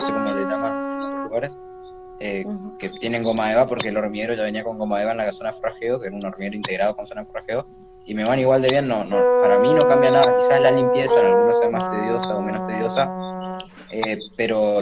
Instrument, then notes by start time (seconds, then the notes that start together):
trombone
0.00 C#4
1.29 F#4
9.11 B3
11.08 A#3
11.72 F#3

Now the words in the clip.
sé cómo le llaman en otros lugares, eh, que tienen goma eva porque el hormiguero ya venía con goma eva en la zona de forrajeo, que era un hormiguero integrado con zona de forrajeo, y me van igual de bien. No, no, para mí no cambia nada. Quizás la limpieza en algunos sea más tediosa o menos tediosa, eh, pero